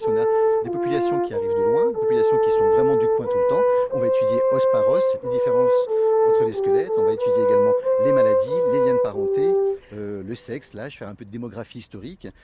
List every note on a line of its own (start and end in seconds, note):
0.00 0.65 A4
0.65 1.30 F4
1.32 1.94 A#4
1.94 3.23 A4
3.23 3.88 B4
3.90 5.20 C5
5.23 5.87 B4
5.87 6.52 A4
6.53 6.85 G4
6.86 7.17 A4
7.17 7.82 B4
7.82 8.47 C5
8.47 9.12 B4
9.14 9.79 G4